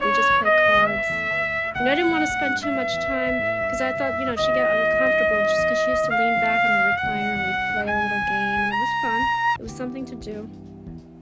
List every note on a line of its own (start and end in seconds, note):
0.00 0.43 C#5
0.44 0.86 D#5
0.86 1.73 E5
1.74 2.61 F#5
2.62 4.36 E5
4.36 6.09 D#5
6.10 6.96 F5
6.96 7.83 F#5
7.86 8.71 G#5
8.71 9.56 A#5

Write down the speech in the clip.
We just play cards. You know, I didn't want to spend too much time because I thought, you know, she'd get uncomfortable just because she used to lean back on her recliner and we'd play our little game, and it was fun. It was something to do.